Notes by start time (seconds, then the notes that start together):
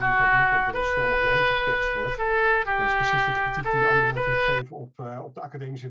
0.00 F#4
0.73 B4
2.18 A4
2.65 G4
3.64 A4
4.15 B4